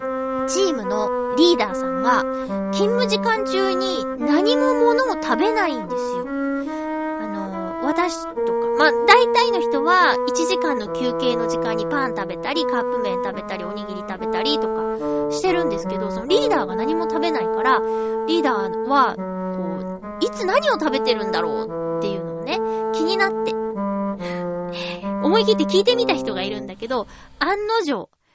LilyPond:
\new Staff \with { instrumentName = "bassoon" } { \time 4/4 \tempo 4 = 72 c'4 b4 c'4 g4 | c'4 d'4 dis'4 b8 cis'8 | dis'4 e'4 ais2 | b4 e2 b4 |
gis4 a4 d8 e8 fis8 d8 | a2. fis4 | gis4 a4 e4 a4~ | a8 g8 f4 g4 c4 | }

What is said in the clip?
チームのリーダーさんが、勤務時間中に何も物を食べないんですよ。あの、私とか、まあ、大体の人は1時間の休憩の時間にパン食べたり、カップ麺食べたり、おにぎり食べたりとか してるんですけど、そのリーダーが何も食べないから、リーダーは、こう、いつ何を食べてるんだろうっていうのをね、気になって。思い切って聞いてみた人がいるんだけど、案の定、